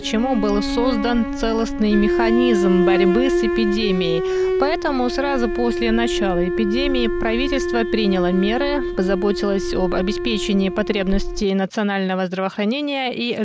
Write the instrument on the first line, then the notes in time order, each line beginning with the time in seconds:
viola
0.00 C#4
1.90 F4
3.80 F#4
4.73 F4